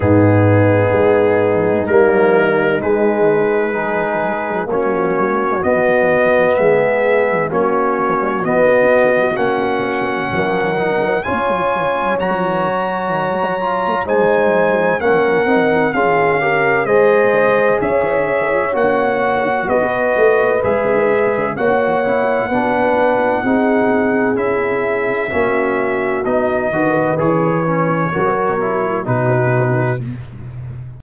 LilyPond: <<
  \new Staff \with { instrumentName = "trumpet" } { \time 4/4 \tempo 4 = 64 gis'2 ais'4 b'4~ | b'4 cis''4 dis''4 e''4 | cis''4 dis''4 fis''2 | gis''4 ais''2 gis''4 |
fis''4 f''4 dis''4 e''4 | fis''4 dis''4 e''4 fis''4~ | fis''2 e''2 | dis''4 cis''2 b'4 | }
  \new Staff \with { instrumentName = "horn" } { \time 4/4 dis'1 | gis'4 fis'2 gis'4 | fis'2. ais'4 | cis''2. c''4 |
ais'4 gis'8 ais'8 c''4 cis''4~ | cis''4 b'2 cis''4 | b'4 gis'2 fis'4~ | fis'8 b'4. ais'4 fis'4 | }
  \new Staff \with { instrumentName = "trombone" } { \time 4/4 b2 ais4 gis4 | dis'4 cis'4 b2 | cis'4 b4 cis'4. dis'8 | f'4 fis'4. f'8 dis'4 |
cis'8 dis'8 f'8 g'8 gis'2 | fis'2 gis'4 fis'8 e'8 | d'4 dis'4 e'4 cis'4 | dis'8 fis'8 gis'8 cis'8 fis'8 e'8 dis'4 | }
  \new Staff \with { instrumentName = "tuba" } { \time 4/4 gis,4 gis4 g4 gis4~ | gis4 ais4 b4 gis4 | ais4 b4 ais4 fis4 | cis'4 fis2 gis4 |
ais8 c'8 cis'4 gis4 cis'4 | ais4 b8 a8 gis4 ais4 | b4 c'4 cis'4 ais4 | b8 dis8 e4 fis4 b,4 | }
>>